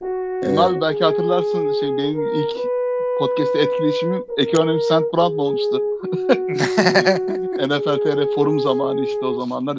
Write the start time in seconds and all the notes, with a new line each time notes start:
0.01 F#4
0.87 G#4
2.14 A#4
2.55 B4
4.28 A#4
5.17 G#4
5.99 F#4
7.71 G#4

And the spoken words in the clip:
Ee, abi belki hatırlarsın şey benim ilk podcast'te etkileşimim Ekonomi Sent Brand olmuştu. NFL TR forum zamanı işte o zamanlar